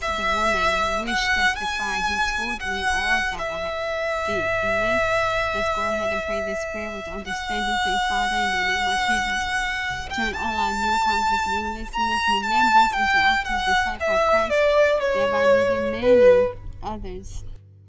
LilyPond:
\new Staff \with { instrumentName = "violin" } { \time 4/4 \tempo 4 = 116 e''2 fis''4 gis''4~ | gis''4 fis''4. e''4.~ | e''1~ | e''2 fis''2~ |
fis''2.~ fis''8 g''8 | a''2. ais''4 | a''4 g''4 fis''4 e''4 | d''4 cis''2 b'4 | }